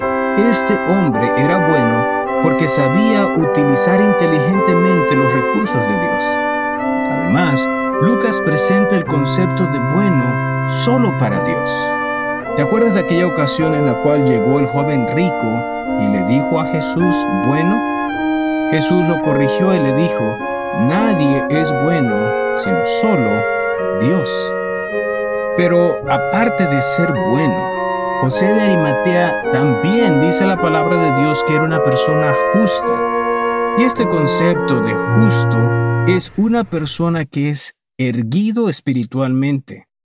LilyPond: <<
  \new Staff \with { instrumentName = "trumpet" } { \time 4/4 \tempo 4 = 53 c''4 d''4 e''4 d''4 | c''4 d''4 e''4 d''4 | c''2 d''4 e''4 | f''2. gis''4 |
g''4 gis''2 fis''4 | f''4 dis''2 f''4 | ais''4 gis''4 fis''4 f''4 | dis''4 cis''4 c''8 ais'4. | }
  \new Staff \with { instrumentName = "horn" } { \time 4/4 g'1~ | g'8 fis'8 g'2.~ | g'1 | a'4 ais'2.~ |
ais'4 c''4 cis''4. c''8 | cis''2 c''4 cis''4~ | cis''4 c''4 ais'4 gis'8 ais'8 | c''4 ais'4 a'4 f'4 | }
  \new Staff \with { instrumentName = "trombone" } { \time 4/4 e'4 d'4 c'4 b4 | c'4 d'4. c'4 b8 | e'2 d'4 c'4~ | c'4 d'4 dis'4 f'4 |
dis'2 f'4 fis'8 gis'8 | ais'2 gis'2 | fis'8 f'8 dis'4 cis'8 dis'8 f'4 | fis'8 f'4. dis'8 cis'4. | }
  \new Staff \with { instrumentName = "tuba" } { \time 4/4 c'4 b4 c'4 g4 | a4 b4 c'4 g4 | c2 b4 ais4 | a4 ais4 c'4 d'4 |
dis'4 gis4 cis'8 c'8 ais4~ | ais8 gis8 fis4 gis4 cis4 | fis4 gis4 ais8 c'8 cis'4 | a4 ais4 f4 ais,4 | }
>>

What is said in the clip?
Este hombre era bueno porque sabía utilizar inteligentemente los recursos de Dios. Además, Lucas presenta el concepto de bueno solo para Dios. ¿Te acuerdas de aquella ocasión en la cual llegó el joven rico y le dijo a Jesús, bueno? Jesús lo corrigió y le dijo, nadie es bueno sino solo Dios. Pero aparte de ser bueno, José de Arimatea también dice la palabra de Dios que era una persona justa. Y este concepto de justo es una persona que es erguido espiritualmente,